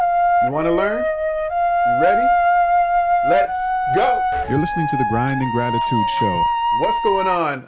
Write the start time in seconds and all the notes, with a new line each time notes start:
0.00 F5
0.51 D#5
1.49 F5
3.46 F#5
4.45 G#5
5.40 A#5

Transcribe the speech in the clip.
You want to learn? You ready? Let's go. You're listening to the Grind and Gratitude Show. What's going on?